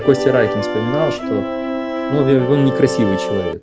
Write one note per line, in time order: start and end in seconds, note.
0.00 1.20 B3
0.00 1.19 D4
0.00 0.58 G4
0.00 1.17 D5
0.58 1.17 F4
1.17 3.53 C4
1.17 2.37 C4
1.17 2.37 E4
1.17 2.35 E5
2.37 3.53 F#3
2.37 3.53 A4
2.37 3.53 D5